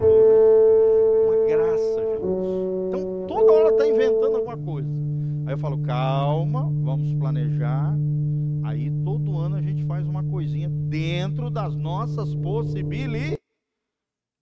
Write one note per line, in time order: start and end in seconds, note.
0.00 2.20 A3
2.22 3.33 F#3
3.34 4.45 A3
4.45 13.34 D3